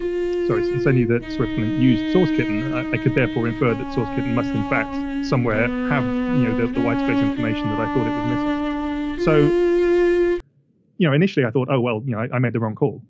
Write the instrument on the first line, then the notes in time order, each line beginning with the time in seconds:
viola
0.00 F4
1.21 D#4
3.66 C#4
5.52 B3
6.74 C#4
7.36 D4
9.17 F4